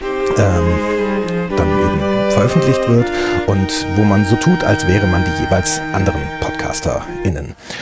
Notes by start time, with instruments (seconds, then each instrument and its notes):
0.00 cello C4, viola D#4, violin G4 C5
0.26 cello A#3
0.49 cello G#3, violin G#4
0.97 cello G3
1.24 cello F3
1.48 cello G3, viola D4, violin G4 B4
1.98 viola G4, violin B4 D5
2.46 cello C4, violin C5 D#5
2.96 cello D4, viola F4, violin A#4 F5
3.48 cello D#4, viola D#4, violin G5
4.46 cello D#3
7.06 viola F4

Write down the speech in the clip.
ähm, dann eben veröffentlicht wird und wo man so tut, als wäre man die jeweils anderen PodcasterInnen.